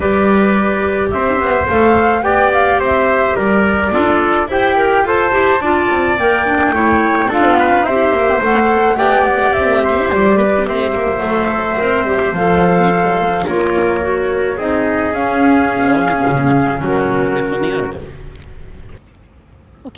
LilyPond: <<
  \new Staff \with { instrumentName = "flute" } { \time 4/4 \tempo 4 = 107 d''2 e''4 f''4 | g''8 f''8 e''4 d''2 | g''4 a''2 g''4~ | g''4 f''4 e''4 fis''4 |
g''8 fis''8 e''4 d''4 e''4~ | e''2 f''2 | cis''2 dis''4 f''4~ | f''2 ais'2 | }
  \new Staff \with { instrumentName = "trumpet" } { \time 4/4 b'2 c''2 | d''4 c''4 ais'4 a'4 | g'4 c''4 d''2 | cis''4 a'8 b'8 c''2 |
d''4. c''4 b'8 c''4~ | c''1 | ais'2 gis'2~ | gis'2 fis'2 | }
  \new Staff \with { instrumentName = "clarinet" } { \time 4/4 g'2. a'4 | g'2. f'4 | c''8 ais'8 a'8 g'8 f'4 ais'8 d'8 | e'4 f'4 g'4 a'4 |
g'1 | a'4 ais'8 g'8 a'2 | f'4 fis'4 dis'4 cis'4~ | cis'1 | }
  \new Staff \with { instrumentName = "double bass" } { \time 4/4 g2 c'8 b8 a4 | b4 c'4 g4 d'4 | e'4 f'8 e'8 d'8 c'8 ais4 | a4 d'4 c'8 ais8 a4 |
b4 c'4 g4 c'8 ais8 | a4 c'4 f2 | ais2 c'4 cis'4~ | cis'4 cis4 fis2 | }
>>